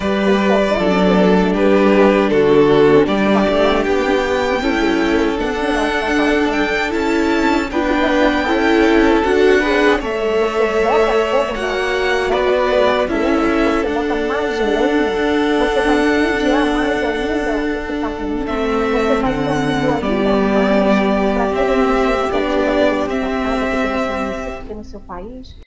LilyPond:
<<
  \new Staff \with { instrumentName = "violin" } { \time 4/4 \tempo 4 = 78 d''2 b'4 a'4 | d''4 g''2 fis''4~ | fis''8 g''8 a''4 g''2 | fis''4 e''2 fis''4 |
d''4 e''4 fis''2~ | fis''1 | e''4 fis''4 d''2 | e''4 d''4 e''2 | }
  \new Staff \with { instrumentName = "violin" } { \time 4/4 b'4 a'4 g'4 fis'4 | g'2 a'2~ | a'2 b'4 a'4~ | a'8 b'8 cis''2. |
b'4 a'2.~ | a'1~ | a'2 g'2~ | g'1 | }
  \new Staff \with { instrumentName = "viola" } { \time 4/4 g'4 d'2.~ | d'2 e'4 d'4~ | d'4 e'4 d'4 e'4 | fis'8 gis'8 a'2 fis'4~ |
fis'4 e'4 d'2~ | d'1 | c'2 b2 | c'4 d'4 c'2 | }
  \new Staff \with { instrumentName = "cello" } { \time 4/4 g4 fis4 g4 d4 | g8 a8 b4 cis'4 d'4~ | d'4 cis'4 b4 cis'4 | d'4 a2 ais4 |
b4 cis'4 d'2~ | d'1 | a4 d4 g2 | c'4 b4 c'2 | }
>>